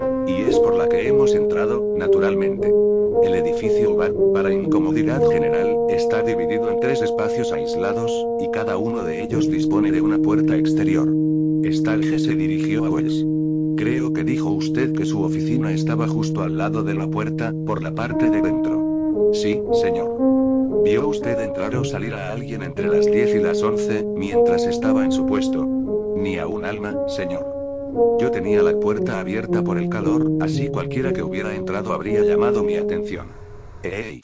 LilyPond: \new Staff \with { instrumentName = "tuba" } { \time 4/4 \tempo 4 = 58 c'8 ais8 gis4 g8 gis8 ais8 gis8 | g8 dis8 ais2.~ | ais4 dis2.~ | dis1~ |
dis4. dis'4 gis8 ais8 c'8 | gis8 cis'8 cis4 gis4. ais8 | c'4 gis4 cis'4 ais8 gis8 | fis8 f8 dis8 cis8 fis4 gis4 | }